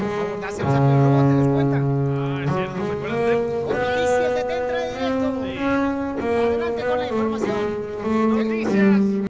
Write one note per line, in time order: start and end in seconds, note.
0.00 0.62 G#3
0.62 2.48 C#3
2.48 2.78 F#3
2.78 3.08 G#3
3.08 3.70 A#3
3.73 4.94 B3
4.94 5.56 C4
5.56 6.17 C#4
6.20 6.80 A#3
6.80 7.10 B3
7.10 7.41 A3
7.44 8.03 G#3
8.03 8.65 A3
8.67 9.27 G3